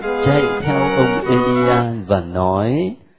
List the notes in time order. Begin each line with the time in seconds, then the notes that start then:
0.00 G#3 B3 G#4 F5
0.60 F#3 C#4 A#4 F#5
1.21 B3 F#4 D#5
1.54 C#4 E5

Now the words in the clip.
chạy theo ông Elia và nói,